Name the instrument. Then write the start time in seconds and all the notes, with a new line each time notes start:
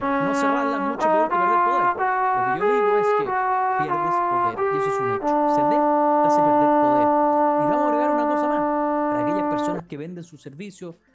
trombone
0.00 C#4
1.00 D#4
1.30 F4
1.98 F#4
2.60 G#4
3.25 F#4
3.88 F4
4.57 G4
5.21 D4